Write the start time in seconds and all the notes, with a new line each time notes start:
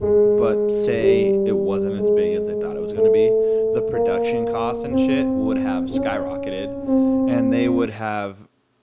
0.00 G#3
1.00 G3
1.97 G#3
2.95 A3
3.92 A#3
4.90 C4
5.92 C#4
6.86 C4